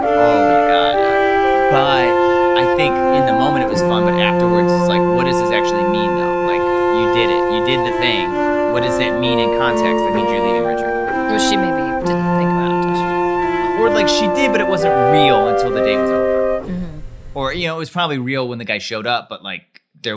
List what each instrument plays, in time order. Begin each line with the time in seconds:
0.00 double bass D4, clarinet A4, horn D5, flute F5
0.92 double bass E4, clarinet G4, flute G5
1.41 horn C5
1.83 double bass F4, clarinet F4, flute A5
2.77 double bass C4, flute G5
3.25 clarinet E4
3.71 double bass F3, clarinet F4, flute A5
6.48 double bass F4
7.86 double bass E4
8.30 double bass D4, horn D5
8.78 double bass C4
9.22 double bass A#3, flute A#5
9.69 double bass A3
10.16 double bass A#3
10.63 flute G5
11.08 double bass C4, clarinet E4, horn C5
12.01 double bass F3, clarinet F4, flute A5
12.94 double bass F4
13.38 double bass E4
13.84 double bass D4, horn D5
14.32 double bass C4
14.77 double bass B3, clarinet G4, flute G5
15.45 flute F5
15.68 double bass C4, horn C5, flute D#5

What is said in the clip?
Oh my god, yeah. But I think in the moment it was fun, but afterwards it's like, what does this actually mean though? Like, you did it. You did the thing. What does that mean in context? That means you're leaving Richard. Which she maybe didn't think about until she got home. Or like she did, but it wasn't real until the date was over. mm-hmm. Or, you know, it was probably real when the guy showed up, but like there